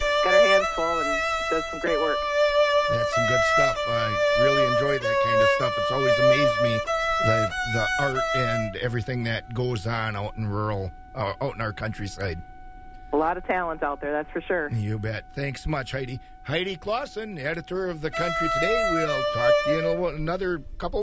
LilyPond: \new Staff \with { instrumentName = "violin" } { \time 4/4 \tempo 4 = 96 d''4 e''2 d''4~ | d''4 e''4 d''2 | cis''4 d''2 e''4 | fis''4 e''4 fis''2~ |
fis''1~ | fis''1~ | fis''1~ | fis''4 e''4. d''4. | }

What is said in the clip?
got her hands full and does some great work. That's some good stuff. I really enjoy that kind of stuff. It's always amazed me the the art and everything that goes on out in rural, uh, out in our countryside. A lot of talent out there, that's for sure. You bet. Thanks much, Heidi. Heidi Clausen, editor of the Country Today. We'll talk to you in another couple